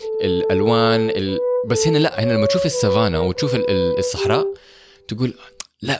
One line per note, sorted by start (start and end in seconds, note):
0.00 1.25 A4
1.26 1.67 B4
1.67 2.09 A4
2.09 2.71 C#5
2.71 3.11 B4
3.11 3.32 A#4
3.34 4.16 B4
4.16 4.58 G4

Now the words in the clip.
الألوان ال... بس هنا لا. هنا لما تشوف السافانا وتشوف ال- ال- الصحراء تقول لا